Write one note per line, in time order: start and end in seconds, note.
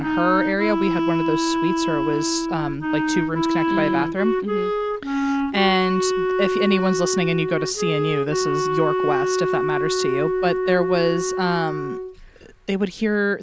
0.00 0.55 D#4
0.56 2.76 E4
2.77 3.31 D#4
3.31 4.14 E4
4.14 4.41 F#4
4.44 4.99 G#4
5.01 5.53 C#4
5.53 7.73 F#4
7.74 8.28 G#4
8.28 12.13 F#4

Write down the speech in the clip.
her area. We had one of those suites where it was um like two rooms connected by a Mm. bathroom. Mm-hmm. And if anyone's listening and you go to CNU, this is York West, if that matters to you. But there was, um, they would hear,